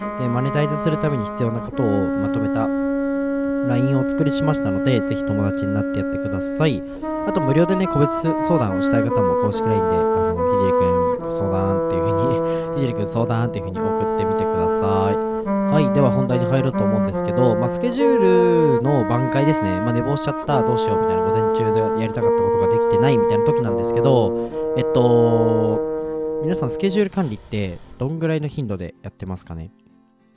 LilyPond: \new Staff \with { instrumentName = "bassoon" } { \time 4/4 \tempo 4 = 71 gis2 cis'2~ | cis'1~ | cis'16 dis'4 e'8 dis'8 cis'8 b8 a8.~ | a16 b4 e2~ e8.~ |
e16 a2 g4 f8 g16~ | g16 f4 ais4 dis'4.~ dis'16~ | dis'16 a2 ais4.~ ais16 | ais,4 dis2. | }